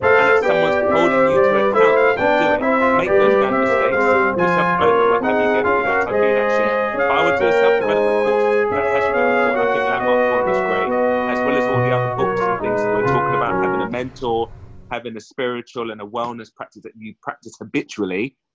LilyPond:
<<
  \new Staff \with { instrumentName = "trumpet" } { \time 4/4 \tempo 4 = 138 f''4 g''4 e''4 d''4 | e''8 f''8 g''4 e''4 d''4 | e''4 f''4 gis''4 cis''4 | fis''4 f''4 dis''2 |
f''4 g''4 gis''2 | e''4 f''4 fis''4 dis''4 | e''4 dis''2. | cis''4 b'2 ais'4 | }
  \new Staff \with { instrumentName = "horn" } { \time 4/4 c''4 d''4. c''4 b'8 | c''4 d''4 c''4 b'4 | c''2. ais'4 | gis'4. ais'8 c''2 |
cis''2 c''2 | cis''2. b'4~ | b'8 ais'8 b'2. | ais'4 gis'2 fis'4 | }
  \new Staff \with { instrumentName = "trombone" } { \time 4/4 a'4 g'2. | e'4 d'4 e'8 f'8 g'4~ | g'4 c'4 f'2 | dis'4 f'8 fis'8 gis'2~ |
gis'4 ais'4 dis'4 gis'4~ | gis'2 fis'2~ | fis'1~ | fis'8 f'8 dis'4 f'4 cis'4 | }
  \new Staff \with { instrumentName = "tuba" } { \time 4/4 a4 b4 c'4 g4 | a4 b4 c'4 g4 | c'8 ais8 gis8 g8 f4 ais4 | c'4 cis'4 gis2 |
cis'4 ais4 gis2 | cis'4 b4 ais4 b4 | fis4 b2 b,4 | fis4 gis4 cis4 fis4 | }
>>